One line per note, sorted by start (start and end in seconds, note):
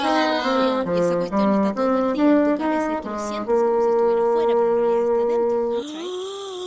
0.02 0.43 D#4
0.43 0.85 C4
0.85 1.28 F3
1.30 1.73 G3
1.75 2.16 C4
2.16 2.58 D4
2.58 3.01 D#4
3.04 3.46 G#3
3.46 5.83 A#3